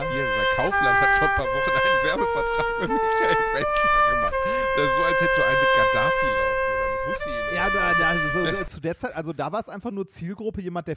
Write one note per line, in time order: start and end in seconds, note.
0.00 0.70 C5
0.70 1.42 G4
1.43 2.15 C5
2.16 2.88 A#4
2.88 3.60 A4
3.60 4.31 D5
4.31 7.19 C5
7.19 8.64 D5